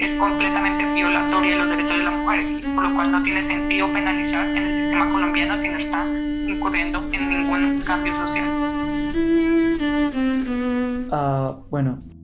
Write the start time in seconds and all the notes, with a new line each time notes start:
0.00 D4
2.62 C#4
3.28 D4
7.17 C#4
7.87 D4
9.14 E4
9.79 D4
10.12 C4
10.46 B3